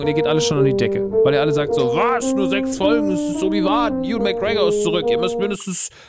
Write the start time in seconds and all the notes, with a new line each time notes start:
0.02 A#3
0.55 G3
1.11 A3
1.68 A#3
2.21 C4
2.80 D4
3.34 D#4
3.62 D4
3.88 C4
4.17 A#3
4.46 G#3
5.02 A#3